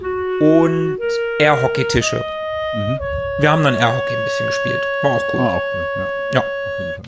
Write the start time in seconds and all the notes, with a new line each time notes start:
0.00 F#4
0.97 A#4
1.99 D#5
2.99 C#5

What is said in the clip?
und Airhockey-Tische. Wir haben dann Airhockey ein bisschen gespielt. War auch cool. Ah, auch cool, ja. Ja, Auf jeden Fall.